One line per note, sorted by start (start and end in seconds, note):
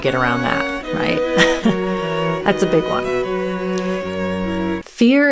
0.00 0.80 A#3
0.00 0.81 C#4
0.00 0.84 C#5
0.00 0.83 F#5
0.81 1.61 B3
0.81 1.23 D#4
0.81 1.62 B4
0.81 1.62 D#5
1.23 1.63 E4
1.61 2.00 F#3
1.61 4.43 F#4
1.61 2.42 A#4
1.61 2.43 C#5
2.00 2.40 E3
2.42 2.83 D#3
2.42 4.02 B4
2.42 3.04 D#5
2.84 3.23 B2
3.04 3.23 E5
3.23 4.01 F#3
3.23 4.82 C#5
4.01 4.81 F#2
4.01 4.82 A#4
4.44 4.82 E4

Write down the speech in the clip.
get around that, right? That's a big one. Fear